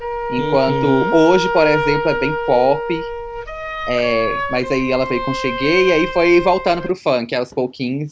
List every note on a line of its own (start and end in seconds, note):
0.00 3.46 A#4
3.46 4.02 D#5
4.02 4.59 C#5
4.62 6.90 C5